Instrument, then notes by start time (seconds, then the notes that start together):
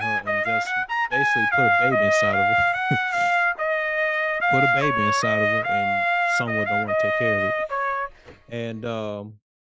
trumpet
0.00 G#5
0.26 D#5
0.44 F5
0.65 F#5
0.88 A#5
1.10 G#5
1.51 F5
1.91 D#5
2.33 F5
2.73 F#5
3.12 F5
3.58 D#5
4.40 F5
4.81 C#5
5.22 D#5
5.63 F5
6.46 D#5
6.65 F5
6.87 D#5
7.69 C#5